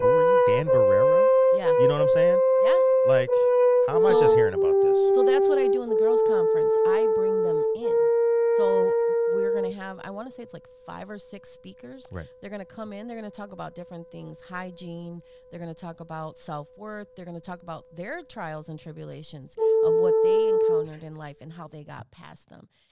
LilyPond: \new Staff \with { instrumentName = "horn" } { \time 4/4 \tempo 4 = 92 b'4 c''4. b'8 c''4~ | c''4 b'4 a'4 g'4~ | g'4 a'2. | ais'2. b'4~ |
b'1~ | b'1~ | b'1~ | b'2 a'2 | }